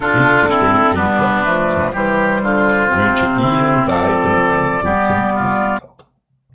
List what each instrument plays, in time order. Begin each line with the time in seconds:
0.00 bassoon D3, clarinet D4, oboe F4, flute A4
0.49 clarinet C4, oboe E4
0.95 bassoon G3, clarinet B3, oboe D4, flute B4
1.44 bassoon F3, clarinet A3
1.92 bassoon E3, clarinet G3, oboe G4, flute C5
2.42 bassoon D3, oboe F4
2.88 bassoon C3, clarinet C4
3.41 oboe E4
3.85 bassoon F3, oboe A4, flute D5
4.83 bassoon G3, clarinet B3, oboe G4
5.35 oboe F4